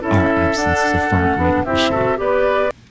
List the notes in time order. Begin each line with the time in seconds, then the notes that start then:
0.00 C#4 E4 A4 E5
0.55 D4 F#5
1.11 A3 C#4
1.37 B3 D4
1.64 C4 E4 G4 E5
1.89 F#4 A4
2.16 B3 G4 B4 D5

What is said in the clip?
Our absence is a far greater issue.